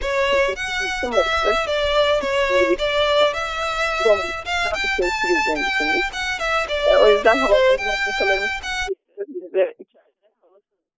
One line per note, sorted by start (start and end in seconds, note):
0.02 0.55 C#5
0.55 1.11 F#5
1.11 1.66 E5
1.66 2.20 D5
2.20 2.76 C#5
2.78 3.33 D5
3.33 4.44 E5
4.45 4.73 F5
4.73 5.01 G5
5.01 5.55 A5
5.55 6.10 G5
6.12 6.39 F#5
6.39 6.66 E5
6.68 7.23 D5
7.24 7.51 E5
7.51 7.77 C5
7.77 8.61 G5
8.62 8.89 F#5